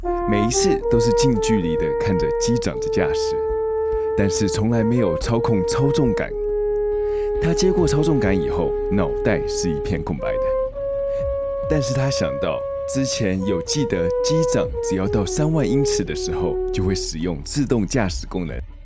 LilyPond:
\new Staff \with { instrumentName = "horn" } { \time 4/4 \tempo 4 = 112 f'4 g'8 ais'4 a'8 ais'4~ | ais'4 a'2.~ | a'8. ais'8 c''8 ais'2 gis'16~ | gis'1~ |
gis'2. c''4 | cis''1~ | cis''4 b'8 ais'8 b'4. ais'8 | gis'8 fis'8 gis'4 fis'2 | }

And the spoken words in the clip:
每一次都是近距离的看着机长的驾驶，但是从来没有操控操纵杆。他接过操纵杆以后，脑袋是一片空白的。但是他想到。之前有记得，机长只要到三万英尺的时候，就会使用自动驾驶功能，